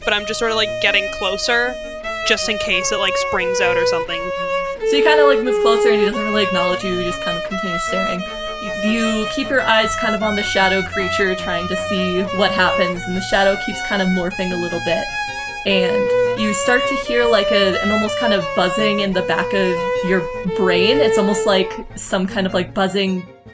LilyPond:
\new Staff \with { instrumentName = "violin" } { \time 4/4 \tempo 4 = 88 dis''2. e''8 dis''8 | cis''4 b'4 cis''4 a'4 | gis'4 cis''4 dis''4 e''4 | dis''2 e''4 fis''4 |
e''8 dis''4. cis''4 fis''4~ | fis''4 gis''2 b'4 | cis''4 d''4 e''8 d''8 cis''4 | b'2 a'2 | }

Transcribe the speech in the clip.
but I'm just sort of like getting closer just in case it like springs out or something. So you kind of like move closer and he doesn't really acknowledge you, you just kind of continue staring. You, you keep your eyes kind of on the shadow creature, trying to see what happens, and the shadow keeps kind of morphing a little bit. and you start to hear like a, an almost kind of buzzing in the back of your brain. It's almost like some kind of like buzzing